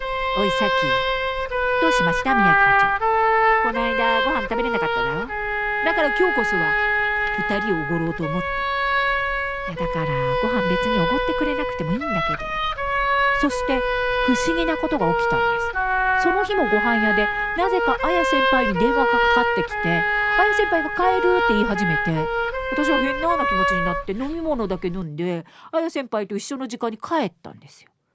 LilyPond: \new Staff \with { instrumentName = "oboe" } { \time 4/4 \tempo 4 = 80 c''2 b'4 g'4 | a'4 c''4 ais'4 gis'4~ | gis'2. cis''4~ | cis''4 b'2. |
e''8 dis''8 cis''4 b'2 | ais'4 fis'4 gis'4. ais'8 | c''4 ais'4~ ais'16 gis'4.~ gis'16 | ais'4 gis'8 ais'8 c''4 cis''4 | }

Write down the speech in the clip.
おい、さき。どうしました？宮城課長。こないだご飯食べれなかっただろ？だから今日こそは、二人をおごろうと思って。いや、だからご飯別におごってくれなくてもいいんだけど。そして、不思議なことが起きたんです。その日もご飯屋で、なぜか綾先輩に電話がかかってきて、綾先輩が帰るって言い始めて、私は変なな気持ちになって飲み物だけ飲んで、あや先輩と一緒の時間に帰ったんですよ。